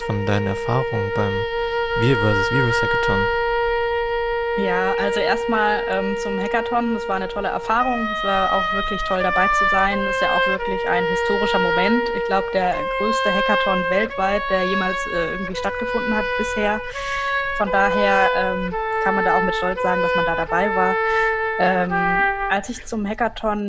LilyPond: \new Staff \with { instrumentName = "oboe" } { \time 4/4 \tempo 4 = 85 ais'1~ | ais'1~ | ais'2. dis''4~ | dis''4 d''4 c''4 ais'4~ |
ais'2 c''2 | cis''2 b'2 | cis''4 b'4. a'4. | b'4 a'2 g'4 | }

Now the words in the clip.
von deinen Erfahrungen beim Wir vs. Virus Hackathon. Ja, also erstmal ähm, zum Hackathon. Das war eine tolle Erfahrung. Es war auch wirklich toll dabei zu sein. Das ist ja auch wirklich ein historischer Moment. Ich glaube, der größte Hackathon weltweit, der jemals äh, irgendwie stattgefunden hat bisher. Von daher ähm, kann man da auch mit Stolz sagen, dass man da dabei war. Ähm, als ich zum Hackathon